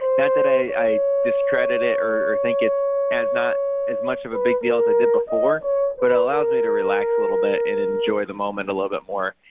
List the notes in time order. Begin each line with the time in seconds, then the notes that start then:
0.00 C5
0.67 C#5
4.32 B4
4.60 A#4
5.27 D#5
5.61 C#5
5.97 B4
6.30 A#4